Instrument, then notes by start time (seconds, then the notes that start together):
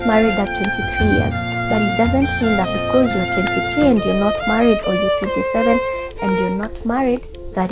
violin
0.00 F5
0.44 G5
1.31 F5
2.21 G5
2.43 F5
2.63 D#5
3.05 F5
3.97 D#5
4.40 F5
4.60 D#5
4.82 D5
5.24 C5
6.18 A#4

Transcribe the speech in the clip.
married at 23 years, but it doesn't mean that because you're 23 and you're not married, or you're 27 and you're not married, that